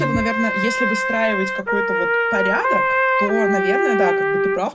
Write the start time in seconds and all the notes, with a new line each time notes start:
0.00 C5
1.66 A#4
2.62 C5
3.28 G4